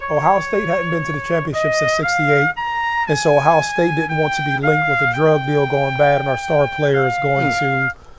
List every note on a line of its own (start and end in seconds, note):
0.00 1.52 C#5
1.52 2.02 D#5
2.02 2.53 F5
2.56 3.07 A#5
3.07 4.09 G#5
4.09 4.60 G5
4.62 5.13 F5
5.13 6.93 G5
6.93 7.96 F5